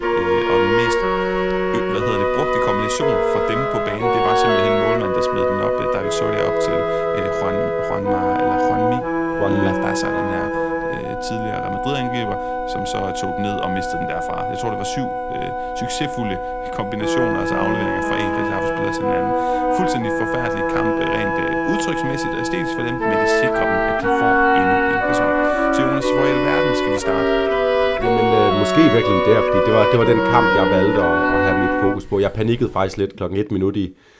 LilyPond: <<
  \new Staff \with { instrumentName = "flute" } { \time 4/4 \tempo 4 = 60 cis''2 dis''4 e''4 | fis''8 e''8 dis''4 e''2 | fis''4 gis''2 fis''4~ | fis''1~ |
fis''4 gis''2 fis''4 | gis''2. e''4 | fis''4 d''4 b'4 e''4 | fis''8 e''8 d''4 cis''8 b'4. | }
  \new Staff \with { instrumentName = "oboe" } { \time 4/4 ais'2 b'2 | cis''4 b'2.~ | b'1~ | b'1~ |
b'1~ | b'2. a'8 g'8 | fis'2 b'4 ais'8 b'8 | cis''4. b'8 ais'4 fis'4 | }
  \new Staff \with { instrumentName = "clarinet" } { \time 4/4 f'4 fis'2 gis'4 | fis'2 gis'2 | dis'4 e'2 dis'4~ | dis'1~ |
dis'4 e'2~ e'8 dis'8 | e'1 | cis'4 d'8 e'8 fis'4 g'4 | fis'2 e'8 d'4. | }
  \new Staff \with { instrumentName = "bassoon" } { \time 4/4 ais4 fis4 b4 ais8 gis8 | ais4 b4 e2 | b4 e8 fis8 gis8 e8 b4~ | b1~ |
b4 e8 fis8 gis8 e8 b4 | e2. a4 | ais4 b8 cis'8 d'4 cis'8 b8 | ais8 fis8 b4 fis4 b,4 | }
>>